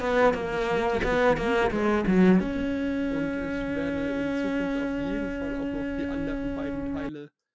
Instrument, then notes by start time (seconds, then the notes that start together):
cello
0.00 B3
0.33 A#3
1.03 B3
1.37 A#3
1.70 G#3
2.07 F#3
2.40 C#4